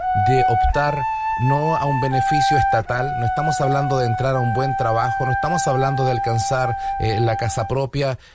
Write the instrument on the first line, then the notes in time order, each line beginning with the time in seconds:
flute
0.00 F#5
0.72 A5
2.11 G5
2.86 F#5
4.26 G5